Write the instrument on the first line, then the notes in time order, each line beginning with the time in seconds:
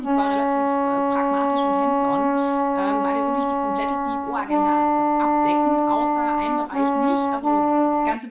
saxophone
0.00 C#4
4.45 D4
6.69 C#4
7.40 D4